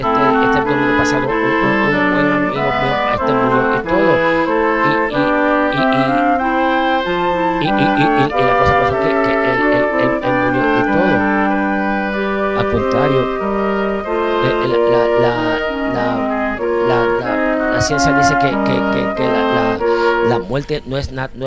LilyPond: <<
  \new Staff \with { instrumentName = "flute" } { \time 4/4 \tempo 4 = 94 a'4 b'4 c''4 d''4 | e''8 d''8 c''4 b'4 c''4 | d''4 e''8 f''8 g''4 a''4 | g''4 f''4 e''4 d''4 |
g''2. d''4 | dis''2. d''4 | dis''2 cis''4 dis''4 | f''4 dis''2 cis''4 | }
  \new Staff \with { instrumentName = "oboe" } { \time 4/4 e'8 fis'8 gis'4 a'2 | b'4 e'8 fis'8 gis'4 a'4 | g'2 c''2 | b'8 cis''8 d''4 a'2 |
d''8 c''8 b'8 a'8 b'2 | c''4 ais'4 c''4 ais'4~ | ais'4. gis'8 ais'4 gis'8 fis'8 | f'4 ais'4 c''4 ais'4 | }
  \new Staff \with { instrumentName = "clarinet" } { \time 4/4 c'4 d'4 e'4 d'4 | b4 c'4 e'2 | d'4 c'8 d'8 e'4 f'8 e'8 | d'4 g'2 fis'8 e'8 |
d'2. g'4~ | g'2 f'2 | dis'8 cis'8 c'4 f'4 dis'4 | cis'2 c'4 f'4 | }
  \new Staff \with { instrumentName = "bassoon" } { \time 4/4 a2~ a8 g8 fis4 | gis4 a4 e4 a4 | b4 c'2 f4 | g8 a8 b4 cis'4 d'8 c'8 |
b8 a8 g2. | c'4 g4 a4 ais4 | dis4 gis4 ais4 c'4 | cis'4 g4 a4 ais4 | }
>>